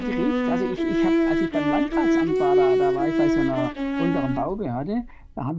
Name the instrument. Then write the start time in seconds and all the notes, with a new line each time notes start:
viola
0.00 B3
0.77 E4
1.52 D4
1.91 E4
2.26 F#4
2.98 E4
3.55 D4
3.75 C#4